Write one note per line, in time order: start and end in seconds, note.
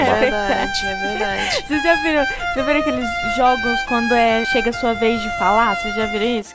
0.00 1.69 G5
1.70 2.13 G#5
2.16 2.37 G5
2.39 2.56 F5
2.56 2.99 D#5
3.00 3.43 F5
3.44 3.87 G5
3.87 4.27 G#5
4.27 4.70 G5
4.72 6.42 F5